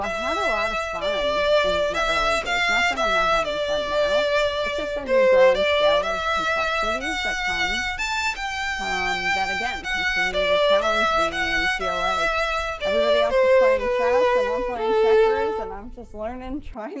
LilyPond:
\new Staff \with { instrumentName = "violin" } { \time 4/4 \tempo 4 = 122 e''2 d''2 | e''4 f''4 e''4 d''4~ | d''2~ d''16 c''4 d''8.~ | d''16 e''2 fis''4.~ fis''16~ |
fis''16 a''8. g''2. | fis''4 d''4 e''4 fis''4 | e''2 d''4 c''4 | b'2 a'2 | }